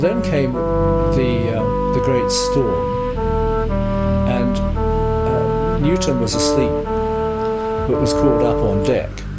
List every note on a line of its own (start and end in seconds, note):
0.00 0.52 F#3
0.52 1.56 E3
1.56 3.14 B3
3.14 3.67 A3
3.67 4.73 G3
4.74 5.79 A3
5.80 6.30 F#3
6.30 6.82 D3
6.83 7.89 A3
7.89 8.95 D3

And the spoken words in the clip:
then came the, uh, the great storm, and uh, Newton was asleep but was called up on deck,